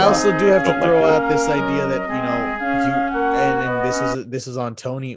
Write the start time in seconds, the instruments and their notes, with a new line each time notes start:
0.00 bassoon C4, clarinet D#4, oboe G#4, flute D#5
0.51 clarinet C#4, bassoon C#4, flute F5
1.06 bassoon A#3, oboe A#4
1.55 bassoon F#3, flute D#5
2.05 bassoon G#3, clarinet C4, oboe G#4
2.59 bassoon C#4, clarinet C#4, flute F5
3.09 bassoon A#3, oboe F#4, flute F#5
3.63 bassoon B3, clarinet B3, flute D#5
3.89 clarinet C#4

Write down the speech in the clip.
I also do have to felt like throw out this idea that, you know, you, and, and this is, this is on Tony.